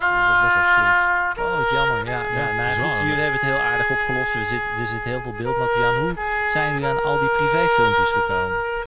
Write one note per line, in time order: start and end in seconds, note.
0.00 1.35 F4
1.36 2.05 A#4
2.05 5.44 G#4
5.44 6.12 A#4
6.16 6.81 G#4
6.81 8.86 A#4